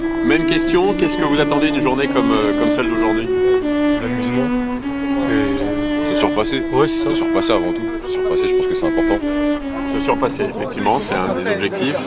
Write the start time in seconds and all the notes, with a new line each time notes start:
0.00 E4
0.80 D4
2.03 C#4
2.41 D4
2.81 E4
3.24 F#4
3.61 D4
4.01 B3
4.83 C#4
5.61 D4
6.41 E4
8.03 F#4
8.81 E4
9.20 D4
9.60 C#4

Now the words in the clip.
Même question, qu'est-ce que vous attendez d'une journée comme, euh, comme celle d'aujourd'hui? L'amusement. Et... Se surpasser. Ouais, c'est ça. Se surpasser avant tout. Se surpasser, je pense que c'est important. Se surpasser, effectivement, c'est un des objectifs.